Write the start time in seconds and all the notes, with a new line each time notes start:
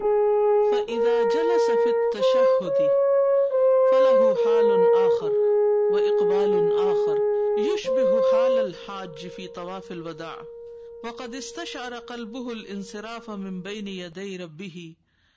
0.00 G#4
0.88 A#4
2.18 C5
2.63 C#5
3.50 C5
4.35 A#4
5.20 G#4
7.84 C5
8.70 A#4